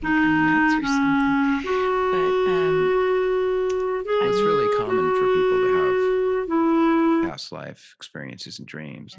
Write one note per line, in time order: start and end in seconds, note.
0.02 0.80 D#4
0.80 1.61 C#4
1.63 4.05 F#4
4.05 4.86 G#4
4.86 6.46 F#4
6.46 7.28 E4